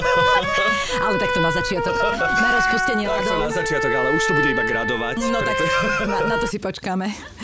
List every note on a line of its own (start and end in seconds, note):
0.01 0.42 B4
0.42 0.85 C#5
0.88 1.75 B4
1.75 2.17 A#4
2.17 3.04 F#4
3.04 3.47 B4
3.49 5.20 A4
5.20 6.07 C5
6.07 6.51 A#4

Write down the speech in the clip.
Ale takto na začiatok. Na rozpustenie tak to na ľadov. začiatok, ale už to bude iba gradovať. No tak na, na to si počkáme.